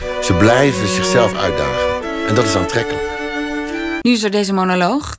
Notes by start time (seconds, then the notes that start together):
0.00 B3 F#4 B4 D5
0.67 F#3 C#5
0.99 A#4
1.33 B3 B4 D5
1.99 C#4 E4 A4 E5
2.68 D4 F#5
3.69 E4 G5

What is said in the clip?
Ze blijven zichzelf uitdagen. En dat is aantrekkelijk. Nu is er deze monoloog.